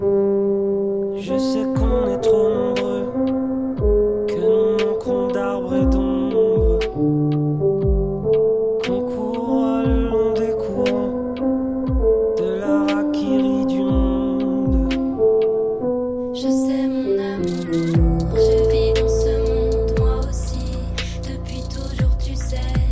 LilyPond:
\new Staff \with { instrumentName = "tuba" } { \time 4/4 \tempo 4 = 95 g2 c'4 b8 a8 | b4 c'4 gis4 a4 | b4 c'4 a4 d4 | g4 a4 b4 c'4 |
a4 b4 c'4 a4 | d'4 c'2. | a4 b4 c'4 g8 f8 | e4 a2. | }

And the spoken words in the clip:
Je sais qu'on est trop nombreux, que nous manquerons d'arbres et d'ombre, qu'on court le long des courants de la raquerie du monde. Je sais mon amour, je vis dans ce monde moi aussi. Depuis toujours, tu sais,